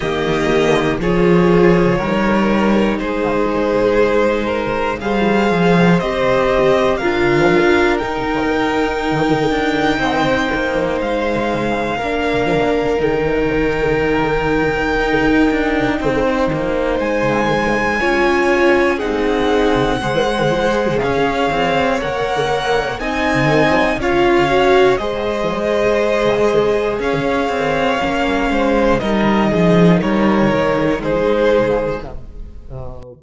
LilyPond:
<<
  \new Staff \with { instrumentName = "violin" } { \time 4/4 \tempo 4 = 60 dis''4 cis''2 c''4~ | c''4 f''4 dis''4 f''4 | g''2. f''4~ | f''4 g''2.~ |
g''4 gis''2 fis''4~ | fis''4 f''4 fis''4 gis''4 | f''4 dis''2 f''4~ | f''4 dis''4 cis''4 c''4 | }
  \new Staff \with { instrumentName = "violin" } { \time 4/4 g'4 gis'4 ais'4 gis'4~ | gis'8 ais'8 c''2 ais'4~ | ais'2 c''2 | ais'1 |
c''2 cis''4 gis'4 | c''4 cis''2 dis''4 | cis''4 c''2 cis''4~ | cis''8 c''8 ais'8 gis'8 ais'4 gis'4 | }
  \new Staff \with { instrumentName = "viola" } { \time 4/4 ais4 f'4 dis'2~ | dis'4 gis'4 g'4 f'4 | dis'1 | d'4 dis'2.~ |
dis'2 f'4 dis'4 | gis'2 ais'4 dis'4 | f'8 fis'8 gis'2. | cis'4 dis'2. | }
  \new Staff \with { instrumentName = "cello" } { \time 4/4 dis4 f4 g4 gis4~ | gis4 g8 f8 c'4 d'4 | dis'4. d'8 c'8 ais8 gis4 | ais4 dis2 dis'8 d'8 |
c'8 ais8 gis4 cis'4 c'4 | gis4 cis'8 c'8 ais4 c'4 | cis'4 gis2 cis'8 c'8 | ais8 gis8 g8 f8 g8 dis8 gis4 | }
>>